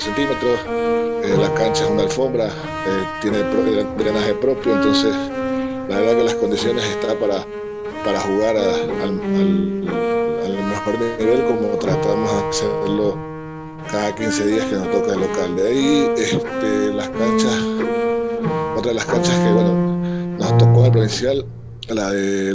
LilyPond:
\new Staff \with { instrumentName = "double bass" } { \time 4/4 \tempo 4 = 91 dis'4 ais4 dis2 | dis'4 c'4 gis4 cis'4 | c'4 ais4 gis2 | dis'4 ais8 gis8 g4 ais4 |
dis'4 ais4 dis2~ | dis4 dis'8 d'8 c'8 ais8 gis4 | ais4 c'4 a4 ais4 | dis4 f2 ais,4 | }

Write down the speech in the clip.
centímetros, eh, la cancha es una alfombra, eh, tiene drenaje propio, entonces la verdad que las condiciones están para, para jugar al, al, mejor nivel como tratamos de hacerlo cada 15 días que nos toca el local. De ahí este, las canchas, otra de las canchas que bueno, nos tocó en el provincial, la de,